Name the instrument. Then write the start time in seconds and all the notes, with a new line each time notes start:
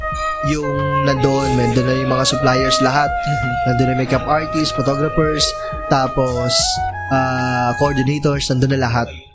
flute
0.00 D#5
0.62 C5
1.15 G#4
1.75 C#5
2.31 D#5
2.88 F5
4.05 D#5
6.34 E5
6.62 F#5
6.91 G#5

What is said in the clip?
yung nandun, nandun na yung mga suppliers lahat. Nandun na makeup artists, photographers, tapos ah, coordinators, nandun na lahat.